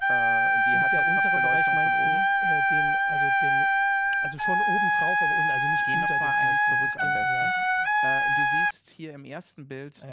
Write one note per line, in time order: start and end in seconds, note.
0.00 4.35 G5
4.37 6.98 G#5
6.98 7.85 F#5
7.85 8.71 G#5